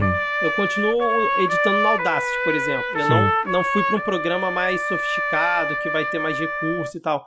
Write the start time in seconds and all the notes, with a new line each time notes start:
0.00 D5
0.99 C#5
1.48 D5
1.98 B4
2.94 A4
3.46 C#5
3.95 D5